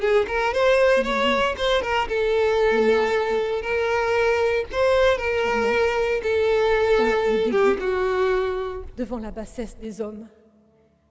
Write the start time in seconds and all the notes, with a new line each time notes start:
0.00 G#4
0.27 A#4
0.53 C5
1.03 C#5
1.57 C5
1.82 A#4
2.08 A4
3.61 A#4
4.71 C5
5.17 A#4
6.22 A4
7.51 G4
7.80 F#4